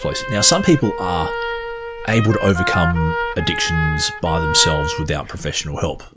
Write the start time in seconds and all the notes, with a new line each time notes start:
0.00 C5
0.82 A#4
2.09 D#5
2.29 C5
2.53 F4
2.93 A#4
3.37 G#4
4.24 A#4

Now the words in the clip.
place. Now, some people are able to overcome addictions by themselves without professional help.